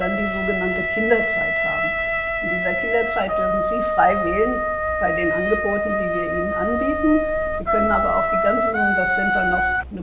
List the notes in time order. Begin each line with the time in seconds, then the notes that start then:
0.00 E5
3.27 D#5
7.65 E5
8.73 F#5